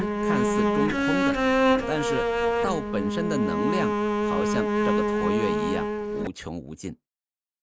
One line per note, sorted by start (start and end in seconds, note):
0.00 0.90 G#3
0.91 1.34 C#4
1.34 1.79 C4
1.79 2.67 A#3
2.67 6.25 G#3